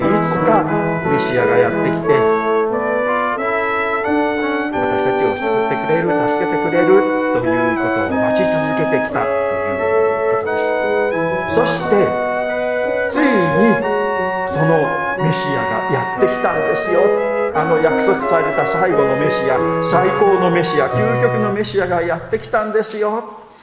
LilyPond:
<<
  \new Staff \with { instrumentName = "trumpet" } { \time 4/4 \tempo 4 = 89 e'4 b'2 cis''4 | d''4 e''4 fis''4 g''4~ | g''4 fis''2 gis''8 fis''8 | gis''4. e''2 fis''8~ |
fis''8 gis''4 fis''2 gis''8~ | gis''8 ais''4 gis''4 ais''4. | dis''4. e''8 fis''4 e''4 | dis''4 cis''2 dis''4 | }
  \new Staff \with { instrumentName = "horn" } { \time 4/4 b4 e'2. | b'4 a'2 g'4 | a'2 b'4. cis''8 | dis''4. cis''2 b'8~ |
b'4 cis''8 dis''2 cis''8~ | cis''1 | dis''8 cis''8 b'4 ais'4 gis'8 ais'8 | b'2 ais'4 b'4 | }
  \new Staff \with { instrumentName = "trombone" } { \time 4/4 gis8 fis8 gis8 a8 b8 gis8 a4~ | a8 f'8 e'4 d'8 cis'8 d'4 | a4 d'4 fis'4 e'4 | dis'4. gis'4 a'4 dis'8~ |
dis'8 e'4 fis'4 b'4 f'8~ | f'8 fis'4. f'8 fis'4.~ | fis'4 gis'4 cis'8 dis'8 f'8 fis'8 | gis'2 fis'2 | }
  \new Staff \with { instrumentName = "tuba" } { \time 4/4 e8 dis8 e8 fis8 gis8 e8 a4 | b4 cis'4 d'4 b4 | cis'4 d'4 dis'4 e'4 | c'4. cis'4 a4. |
gis8 e16 fis16 e8 b4. cis'8 b8 | ais8 gis8 fis8 cis'4 fis4. | b8 ais8 gis4 ais8 c'8 cis'4 | gis8 fis8 e8 cis8 fis4 b,4 | }
>>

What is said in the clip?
いつかメシアがやってきて私たちを救ってくれる助けてくれるということを待ち続けてきたということです。そしてついにそのメシアがやってきたんですよ。あの約束された最後のメシア最高のメシア究極のメシアがやってきたんですよ。